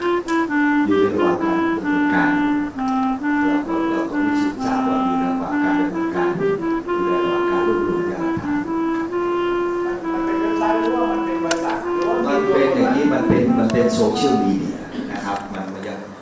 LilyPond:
\new Staff \with { instrumentName = "clarinet" } { \time 4/4 \tempo 4 = 132 f'8 e'8 d'4 g'8 f'8 e'4 | d'2 c'4 d'4 | e'4 d'4 c'2 | d'4 e'8 f'8 g'8 e'8 f'4~ |
f'2 e'8 d'8 e'4 | f'2 e'2~ | e'2 f'4 g'4 | c'8 d'8 e'8 c'8 a4 b4 | }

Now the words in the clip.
อยู่ในระหว่างการดำเนินการเราก็เราต้องพิสูจน์ทราบว่าอยู่ในระหว่างการดำเนินการอยู่อยู่ในระหว่างการรวบรวมพยานหลักฐานอยู่ครับมันมันเป็นเว็บไซต์หรือว่ามันเป็นบริษัทหรือว่ามัมีนตัวเป็นตนอย่างนี้นะมันเป็นมันเป็นโซเชียลมีเดียนะครับมันมันยัง